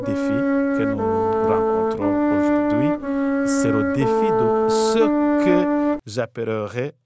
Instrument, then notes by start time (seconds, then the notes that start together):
bassoon
0.00 C#4
0.96 A3
1.99 D4
3.00 C#4
3.99 A3
4.97 D4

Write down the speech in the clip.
défi que nous rencontrons aujourd'hui, c'est le défi de ce que j'appellerais